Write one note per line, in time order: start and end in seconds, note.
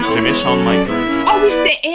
0.00 0.24 A3
0.00 0.23 A3
0.00 0.42 E4
0.00 0.65 C#5
0.23 0.43 G#3
0.23 0.44 B3
0.43 0.85 F#3
0.43 0.86 C#4
0.43 0.88 A4
0.65 0.86 D5
0.86 1.06 G#3
0.86 1.06 B3
0.86 1.28 E4
0.86 1.49 E5
1.06 1.27 A#3
1.06 1.27 C#4
1.28 1.69 B3
1.28 1.49 D4
1.28 1.69 B4
1.49 1.69 E4
1.49 1.69 D5